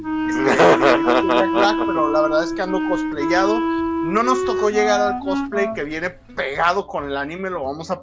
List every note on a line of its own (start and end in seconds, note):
0.00 0.52 D#4
0.52 2.61 E4
2.61 3.14 D#4
3.16 4.19 E4
4.19 4.68 F#4
4.68 5.21 B3
5.21 5.47 C#4
5.50 5.76 A3